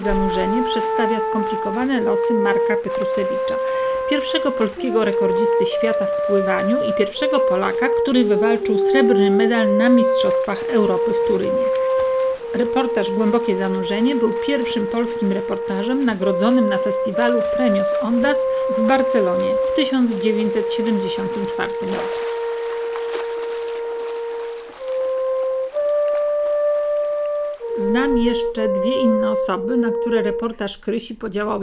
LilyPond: \new Staff \with { instrumentName = "horn" } { \time 4/4 \tempo 4 = 63 a'2 ais'4 c''4~ | c''4 f'16 ais'8. d''4. c''8 | ais'8 gis'8 g'4 c''4 ais'4 | c''4 ais'2.~ |
ais'4 c''4 d''4 c''4~ | c''4 ais'2.~ | ais'2 c''4 d''4~ | d''4 ais'4 c''4 ais'4 | }